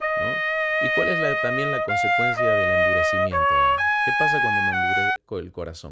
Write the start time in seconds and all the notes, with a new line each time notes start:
0.00 D#5
1.88 F5
2.36 D#5
3.31 C#5
3.77 G#5
4.72 F#5